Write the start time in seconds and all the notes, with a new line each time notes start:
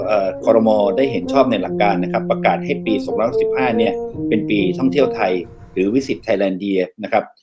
0.00 C#4
0.43 C4
0.81 A#3
1.25 C4
1.66 F3
2.85 C4
3.08 A#3
3.30 A3
3.72 A#3
4.14 D#3
4.57 F3
4.98 A#3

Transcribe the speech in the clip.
อคอรมอได้เห็นชอบในหลักการนะครับ ประกาศให้ปี 2015เนี่ย เป็นปีท่องเที่ยวไทย หรือ Visit Thailand Year นะครับ